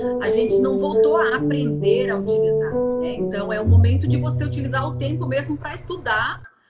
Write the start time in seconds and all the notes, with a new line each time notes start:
0.00 B3
0.24 A3
0.48 G3
0.92 A3
1.37 D3
1.80 G3
2.25 A3
2.71 B3
3.17 F#3
3.64 F#2
4.06 B2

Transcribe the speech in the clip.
a gente não voltou a aprender a utilizar, né? Então, é o momento de você utilizar o tempo mesmo para estudar